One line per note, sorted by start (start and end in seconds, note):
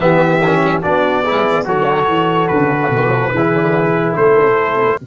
0.00 0.84 E3
0.00 0.40 B3
0.00 0.82 G4
0.00 0.81 E5
0.46 0.82 C#4
0.82 1.66 B3
0.82 1.24 D4
0.82 1.23 F#4
0.82 1.65 D5
1.23 1.65 E4
1.23 1.64 G#4
1.65 2.07 F#3
1.65 3.31 F#4
1.65 3.33 A4
1.65 2.47 C#5
2.07 2.49 E3
2.47 2.89 D3
2.47 4.14 B4
2.89 3.31 B2
3.33 4.15 E3
3.33 4.97 E4
3.33 4.16 G#4
4.15 4.97 A3
4.15 4.97 A4
4.15 4.97 C5